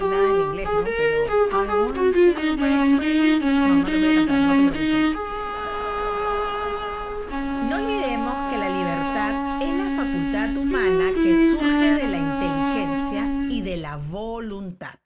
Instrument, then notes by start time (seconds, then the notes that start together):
viola
0.00 G4
0.64 G#4
0.85 A#4
1.28 G#4
1.51 G4
1.68 G#4
1.95 F#4
2.13 F4
2.37 D#4
2.57 C#4
3.01 D#4
3.41 C#4
3.87 D#4
4.27 C#4
4.74 D#4
5.14 G#4
7.29 C#4
10.71 F#4
11.15 E4
11.59 D4
11.99 C#4